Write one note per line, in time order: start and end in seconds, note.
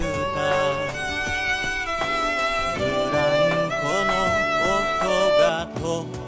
0.01 0.93 C#5
0.93 1.85 F#5
1.85 2.78 E5
2.78 3.69 D5
3.69 5.07 E5
5.07 5.49 D5